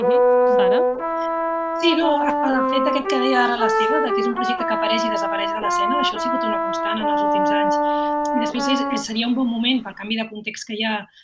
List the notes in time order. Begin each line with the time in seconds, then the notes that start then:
0.00 B3
0.98 E4
2.00 D4
2.52 C4
3.04 G4
3.58 A4
4.07 G4
4.35 F#4
4.58 E4
5.62 F4
6.14 E4
7.00 D4
8.54 C#4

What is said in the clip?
Uh -huh. Sara? Sí, no, el fet aquest que deia ara l'Esteve, que és un projecte que apareix i desapareix de l'escena, això ha sigut una constant en els últims anys. I després és, és, seria un bon moment, pel canvi de context que hi ha,